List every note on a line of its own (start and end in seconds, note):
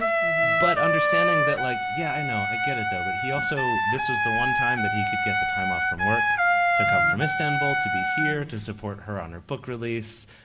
0.00 0.75 E5
0.75 1.55 D5
1.56 3.56 F#5
3.56 3.96 A5
3.97 4.76 G#5
4.76 5.96 F#5
5.97 6.37 G#5
6.37 7.17 F5
7.19 8.39 F#5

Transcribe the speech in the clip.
Mm-hmm. But understanding that like, yeah, I know, I get it though. But he also this was the one time that he could get the time off from work to come mm-hmm. from Istanbul to be here to support her on her book release.